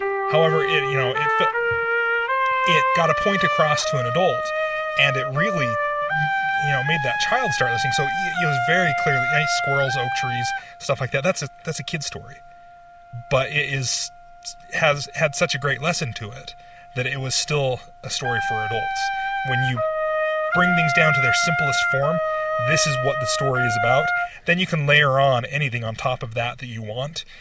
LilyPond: \new Staff \with { instrumentName = "trumpet" } { \time 4/4 \tempo 4 = 79 g'4. a'8 ais'4 c''4 | d''4 dis''2 d''4 | g''4 gis''4 g''4 f''4~ | f''4 g''4 f''2~ |
f''1~ | f''1 | g''2 dis''4 f''4~ | f''4 dis''2 f''4 | }